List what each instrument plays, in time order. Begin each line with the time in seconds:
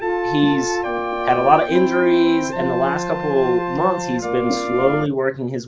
0.00 saxophone F4, tuba F4, flute A4, trumpet A5
0.83 tuba A#3, flute D5, trumpet G5
1.67 tuba C4, saxophone E4, flute C5
2.51 tuba F3, saxophone F4, trumpet A5
4.21 tuba A#3, flute D5, trumpet F5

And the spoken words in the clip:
he's had a lot of injuries, and the last couple months he's been slowly working his